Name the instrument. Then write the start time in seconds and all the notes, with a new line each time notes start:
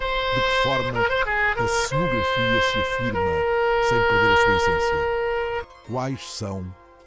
oboe
0.00 C5
0.94 A#4
1.09 C5
1.25 G#4
1.56 A#4
1.91 C5
3.13 A#4